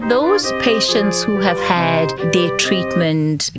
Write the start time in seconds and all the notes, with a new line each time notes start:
0.00 D#4 G4 C5
0.19 D4 F4 B4 D5
0.42 C4 G4 C5 D#5
0.87 F3 G#4 D5
1.31 G3 G4 B4
1.56 F4
1.73 C3 D#4 G4 C5
2.16 G3 G4 B4 D5
2.63 C4 C5 D#5